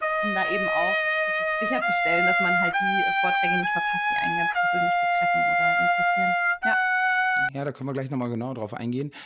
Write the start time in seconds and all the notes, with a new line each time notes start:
0.01 D#5
1.81 F5
2.73 G5
3.62 G#5
4.54 F5
6.61 F#5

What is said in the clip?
um da eben auch zu, sicherzustellen, dass man halt die Vorträge nicht verpasst, die einen ganz persönlich betreffen oder interessieren. Ja. Ja, da können wir gleich nochmal genau drauf eingehen.